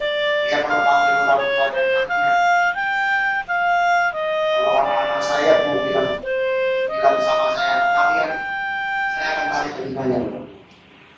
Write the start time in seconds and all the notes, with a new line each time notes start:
0.00 D5
0.68 F5
1.37 C#5
1.72 C5
2.08 F5
2.74 G5
3.47 F5
4.12 D#5
4.82 D5
6.22 C5
6.88 D#5
7.56 F5
8.27 G5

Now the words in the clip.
Dia kalau panggil orang tuanya kalian kalau anak-anak saya mau bilang bilang sama saya kalian saya akan tarik telinganya